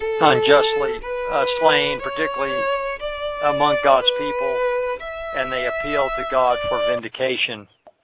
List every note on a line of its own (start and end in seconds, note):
0.00 0.99 A4
1.02 1.99 B4
1.99 2.99 C#5
2.99 3.99 D5
3.99 4.99 B4
5.00 6.49 E5
6.49 6.99 D5